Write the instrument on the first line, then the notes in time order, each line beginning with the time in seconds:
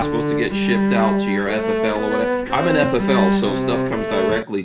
cello
0.00 D3
0.51 G3
1.46 A3
1.96 B3
2.48 C4
2.99 G3
3.42 C3
3.95 A3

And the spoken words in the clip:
supposed to get shipped out to your FFL or whatever. I'm an FFL, so stuff comes directly